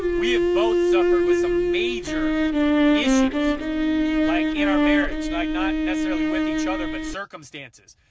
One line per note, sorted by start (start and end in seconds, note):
0.00 2.03 F4
2.06 2.53 D#4
2.53 3.02 D4
3.02 3.28 C4
3.32 3.58 D4
3.59 4.55 D#4
4.55 5.06 D4
5.09 7.13 D#4